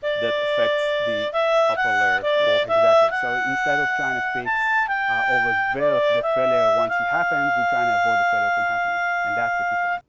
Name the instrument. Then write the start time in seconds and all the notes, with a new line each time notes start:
clarinet
0.02 D5
1.32 E5
1.76 F#5
2.22 D5
2.67 E5
3.10 F#5
4.44 A5
4.87 G5
5.78 D5
6.22 E5
6.88 F5